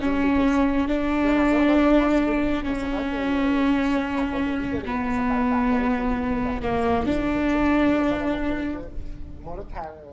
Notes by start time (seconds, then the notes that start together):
0.00 C#4
0.87 D4
2.63 C#4
4.85 B3
6.62 A#3
7.05 D4